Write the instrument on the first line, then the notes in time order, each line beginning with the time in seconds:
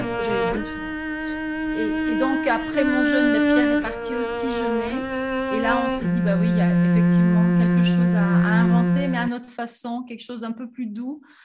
cello
0.00 A#3
0.56 D#4
2.74 D4
3.82 A#3
4.90 C4
6.02 F3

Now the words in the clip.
j'allais dire. Et, donc, après mon jeûne, Pierre est parti aussi jeûner. Et là, on s'est dit, bah oui, il y a effectivement quelque chose à, à inventer, mais à notre façon, quelque chose d'un peu plus doux,